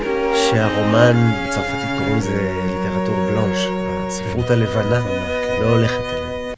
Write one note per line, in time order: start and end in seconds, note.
0.00 0.57 C#4
0.00 0.58 G4
0.00 0.55 A#4
0.06 0.56 A#3
0.56 1.11 C4
0.56 1.12 D#4
0.56 2.19 G#4
0.56 1.13 D#5
1.11 1.66 C#4
1.11 2.77 C#4
1.11 2.22 F5
1.66 2.21 C#3
2.19 4.39 F#3
2.19 4.37 A#4
2.19 4.38 C#5
2.77 6.54 F#4
4.38 6.54 B3
4.38 6.54 B4
4.38 6.54 D#5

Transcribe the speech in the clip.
שהרומן, בצרפתית קוראים לזה ליטרטור בלאנש, הספרות כן, הלבנה, לבנה, כן. לא הולכת אליהם.